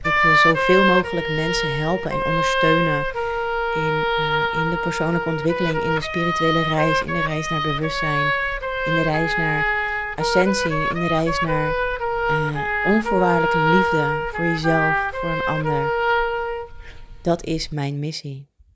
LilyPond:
\new Staff \with { instrumentName = "oboe" } { \time 4/4 \tempo 4 = 115 d''4 c''4 ais'2 | c''2 ais'2~ | ais'2~ ais'8 b'8 ais'8 dis''8~ | dis''4 c''8 cis''8 dis''4 cis''4~ |
cis''8 c''4 gis'2 ais'8 | b'8 cis''8 dis''8 cis''8 b'4 ais'4 | gis'4 ais'2~ ais'8 gis'8 | g'4 c''4 ais'2 | }